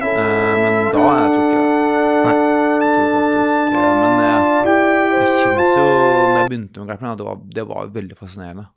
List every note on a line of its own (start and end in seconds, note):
0.00 0.92 C#4
0.00 0.93 E4
0.00 3.72 A4
0.00 0.93 E5
0.92 4.61 D4
0.92 3.71 D4
0.92 2.80 F#5
2.80 4.65 A5
3.72 4.64 F4
3.72 5.11 D5
4.63 5.55 E4
4.63 5.55 G4
4.63 5.57 G5
5.11 6.48 C5
5.55 6.47 F4
5.55 6.48 F4
5.55 6.48 A5